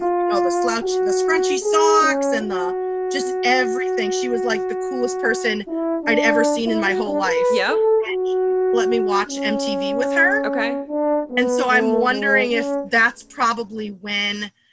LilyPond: \new Staff \with { instrumentName = "horn" } { \time 4/4 \tempo 4 = 149 f'2 fis'2 | gis'4 cis'4 fis'2~ | fis'1~ | fis'2 e'4 d'4~ |
d'8 e'8 fis'8 d'8 b'4 a'4 | fis'2. cis'4~ | cis'2. d'4 | b4 a4 gis4 cis'4 | }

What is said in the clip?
you know the slouch the scrunchy socks and the just everything. She was like the coolest person I'd ever seen in my whole life. Yep. And she used to let me watch MTV with her. Okay. And so I'm wondering if that's probably when,